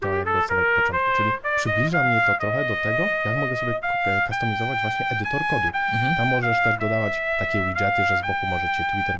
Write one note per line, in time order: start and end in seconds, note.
0.02 0.25 G4
0.25 0.48 A4
0.49 0.92 A#4
0.92 1.40 C5
1.43 1.65 D5
1.65 1.89 D#5
1.92 2.39 F5
2.39 3.82 D#5
3.82 4.29 F5
4.31 5.23 G5
5.23 5.71 G#5
5.73 6.42 G5
6.42 6.77 F5
6.79 7.74 E5
7.74 8.22 F5
8.23 9.17 G5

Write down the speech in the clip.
to jakby od samego początku, czyli przybliża mnie to trochę do tego, jak mogę sobie k- e, customizować właśnie edytor kodu. Tam możesz też dodawać takie widgety, że z boku może Cię Twitter